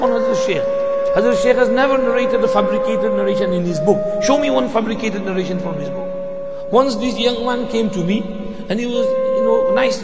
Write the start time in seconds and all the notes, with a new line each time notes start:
0.00 C5
0.51 C#5
1.54 C5
3.67 D#5
4.72 C#5
8.92 C5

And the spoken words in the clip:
on Hazrat Shaykh. Hazrat Shaykh has never narrated a fabricated narration in his book. Show me one fabricated narration from his book. Once this young man came to me, and he was, you know, nice